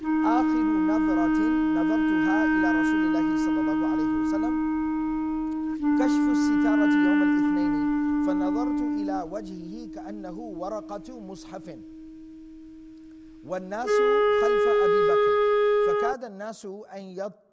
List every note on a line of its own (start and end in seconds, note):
0.00 5.77 D#4
5.79 9.23 D4
9.23 13.84 D#4
13.84 16.13 G#4